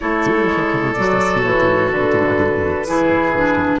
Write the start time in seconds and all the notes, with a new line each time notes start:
0.00 A3 E4 A4 C#5
0.45 G#3
0.93 F#3 F#4 D5
1.41 E3 C#5
1.91 D3 B4
2.86 E3 E4 G#4
3.35 D4